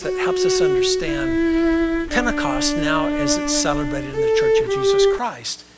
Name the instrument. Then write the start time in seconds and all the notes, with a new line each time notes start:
viola
0.01 F#4
1.05 E4
2.09 D4
4.13 A4
4.66 G4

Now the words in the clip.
that helps us understand Pentecost now as it's celebrated in the Church of Jesus Christ.